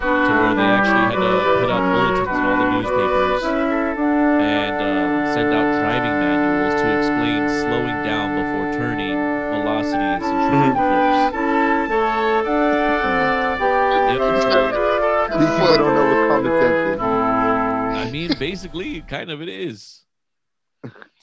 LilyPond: <<
  \new Staff \with { instrumentName = "flute" } { \time 4/4 \tempo 4 = 106 b'4. cis''8 d''4 cis''4 | b'4 d''4 e''4 fis''4~ | fis''1~ | fis''1~ |
fis''4. g''8 a''4 g''4 | a''2 fis''2 | g''4 e''4 d''4 e''4 | c''4 b'4 a'2 | }
  \new Staff \with { instrumentName = "oboe" } { \time 4/4 fis'4 g'4 b'4 ais'4 | fis'4 b'4. a'4.~ | a'1~ | a'1~ |
a'2. b'4 | a'4 cis''4 d''2~ | d''4 c''4 b'8 a'8 b'4 | a'4 gis'4 e'2 | }
  \new Staff \with { instrumentName = "clarinet" } { \time 4/4 d'4. e'8 fis'8 g'8 cis'8 fis'8 | d'4 fis'4 e'4 d'4~ | d'1~ | d'1~ |
d'2 e'4 d'4 | e'4 a'2. | g'2 gis'8 a'8 e'4~ | e'2 c'2 | }
  \new Staff \with { instrumentName = "bassoon" } { \time 4/4 b8 a8 g4 fis8 e8 fis4 | b,4 b4 cis'4 d'4~ | d'4 d2.~ | d1 |
d'2 cis'4 b4 | cis'4 a4 d'4 c'4 | b4 c'4 f'4 gis4 | a4 e4 a,2 | }
>>